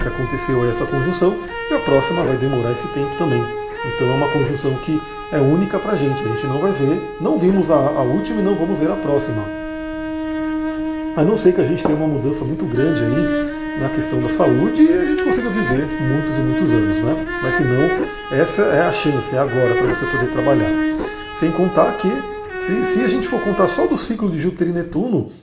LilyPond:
\new Staff \with { instrumentName = "cello" } { \time 4/4 \tempo 4 = 80 f'2 ais'4 gis'4~ | gis'4 ais'4 gis'2~ | gis'2 dis'2~ | dis'1~ |
dis'4 d'4 dis'2 | fis'8 f'8 dis'2 f'8 fis'8 | gis'2 fis'8 f'8 dis'4 | gis'2 fis'4 f'4 | }